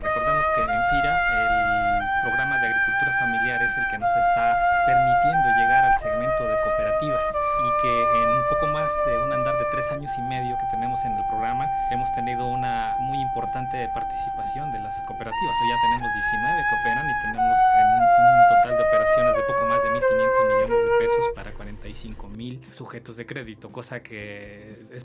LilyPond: \new Staff \with { instrumentName = "flute" } { \time 4/4 \tempo 4 = 90 dis''4 f''2 g''4~ | g''2 f''2 | g''4 dis''2 d''4~ | d''2. g''4~ |
g''1~ | g''2. ais''4 | gis''2 fis''4 f''4 | dis''4 cis''4 c''4 ais'4 | }